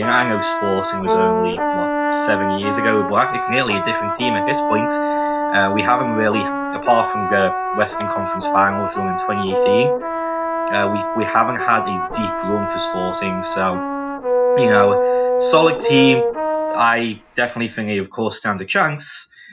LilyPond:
\new Staff \with { instrumentName = "trombone" } { \time 4/4 \tempo 4 = 114 e'2 a4 d'4~ | d'4 cis'4 fis'4 e'4 | d'1 | cis'4 fis'2 e'4 |
d'8 e'8 fis'4 b4 e'4~ | e'2 fis'4 e'4~ | e'2 cis'4 b4~ | b2 ais4 dis'4 | }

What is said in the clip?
And I know Sporting was only what seven years ago, but it's nearly a different team at this point. Uh, we haven't really, apart from the Western Conference Finals run in 2018, Uh, we we haven't had a deep run for Sporting, so you know, solid team. I definitely think they, of course, stand a chance.